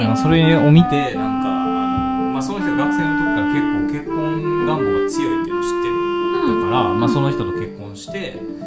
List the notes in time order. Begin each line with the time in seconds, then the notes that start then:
0.00 C4
0.38 D4
0.73 B3
1.11 C4
2.56 D4
4.06 E4
4.40 F4
4.75 G4
5.11 E4
5.47 F4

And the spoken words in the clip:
なんかそれを見てなんかあの、まあ、その人が学生の時から結構結婚願望が強いっていうのを知ってうん。たから、まあ、うんその人と結婚して